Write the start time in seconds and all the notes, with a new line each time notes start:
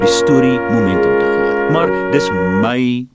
0.00 A#3 C#4 F4 A#4
0.90 G#3
1.80 F#3 A#4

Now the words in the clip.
die storie momentum te gee. Maar dis my